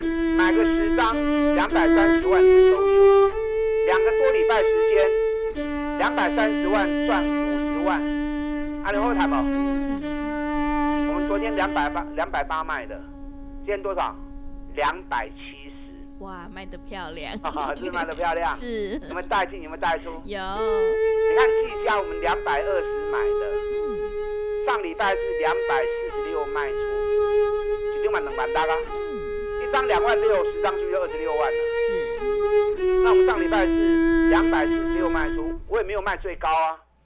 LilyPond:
\new Staff \with { instrumentName = "viola" } { \time 4/4 \tempo 4 = 54 e'4 d'8 e'8 fis'8 g'8 a'4~ | a'4 d'2. | cis'4 d'2 cis'4~ | cis'1~ |
cis'2~ cis'8 a'4 gis'8~ | gis'2~ gis'8 ais'4 gis'8~ | gis'4. ais'8 gis'2 | ais'4 gis'8 fis'8 e'2 | }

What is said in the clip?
买个十张两百三十万，你们都有。两个多礼拜时间，两百三十万赚五十万，啊，你后台吗？嗯，我们昨天两百八两百八卖的，今天多少？两百七十。哇，卖的漂亮，是卖的漂亮。是。有没有带进？有没有带出？有。你看季佳，我们两百二十买的，嗯，上礼拜是两百四十六卖出，几张万两万大啊？嗯，一张两万六，十张就有二十六万了。是。那我们上礼拜是两百四十六卖出，我也没有卖最高啊，